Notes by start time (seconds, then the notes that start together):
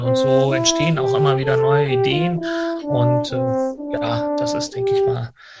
0.03 C4
0.48 E4
0.94 G4
1.42 A4
1.87 G4
2.11 F4
2.35 E4
2.81 D4
3.28 C4
3.77 D4
4.72 G4